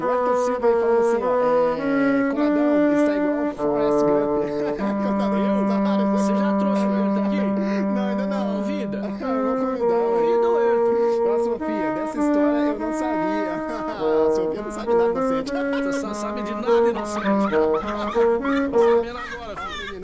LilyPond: \new Staff \with { instrumentName = "bassoon" } { \time 4/4 \tempo 4 = 101 b4 ais4 b4 cis'4 | d'2 d2 | g1~ | g2.~ g8 c'8~ |
c'8 ais2. dis'8~ | dis'8 d'4 dis'2 dis8~ | dis8 gis8 ais8 c'8 cis'4 gis4 | ais8 gis8 g8 dis8 gis8 ais8 cis'8 ais8 | }